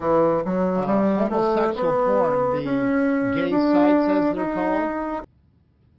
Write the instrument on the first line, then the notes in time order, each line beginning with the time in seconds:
bassoon
0.00 E3
0.44 F#3
0.86 G3
1.29 A3
1.75 B3
2.64 C#4
3.49 D4
4.35 D#4